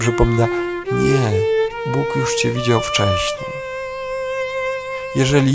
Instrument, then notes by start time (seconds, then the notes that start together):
violin
0.00 F4
0.85 G4
1.30 A4
1.70 A#4
2.54 D5
3.37 C5